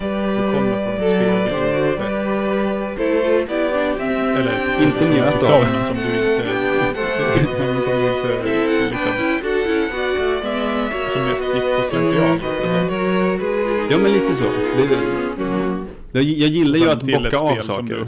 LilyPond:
<<
  \new Staff \with { instrumentName = "violin" } { \time 4/4 \tempo 4 = 121 d''1~ | d''2 c''4 d''4 | e''4 g''4 d''4 e''4 | fis''4 g''4 fis''4 dis''4~ |
dis''4 e''8 fis''8 g''4 fis''4~ | fis''4 e''2 dis''4 | cis''4 dis''4 cis''4 b'4 | ais'4 gis'2 fis'4 | }
  \new Staff \with { instrumentName = "violin" } { \time 4/4 b'2 a'8 b'8 c''4 | b'2 a'4 g'4~ | g'1 | a'4 g'4 c''4 b'4~ |
b'4 a'4 b'4 a'4 | d''2 cis''4 b'4 | gis'8 ais'8 b'4 ais'4 gis'4~ | gis'8 fis'4 f'16 fis'16 f'4 cis'4 | }
  \new Staff \with { instrumentName = "viola" } { \time 4/4 g'2 a'4 g'8 fis'8 | g'2 e'8 f'8 e'8 d'8 | c'4 d'2 c'4~ | c'4 d'4 a'8 g'8 fis'4~ |
fis'4 e'4 d'8 e'8 fis'8 e'8 | fis'4 b4 fis'2 | e'4 fis'2~ fis'8 f'16 dis'16 | cis'4 dis'4 cis'8 b8 ais4 | }
  \new Staff \with { instrumentName = "cello" } { \time 4/4 g2 fis4 d4 | g2 a4 b4 | c'2 b4 c'4 | a4 b4 a4 b4~ |
b4 c'4 b8 cis'8 d'8 cis'8 | b8 a8 gis4 ais4 b4 | e4 dis8 f8 fis4 gis4 | ais4 b4 cis'4 fis4 | }
>>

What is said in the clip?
du kommer från ett spel du inte... eh, Eller Inte som njöt du tyckte av. men som du inte... ja, men som du inte liksom... Som mest gick på slentrian, låter det som. Ja men lite så. Det, jag, jag gillar ju att bocka av spel som du saker.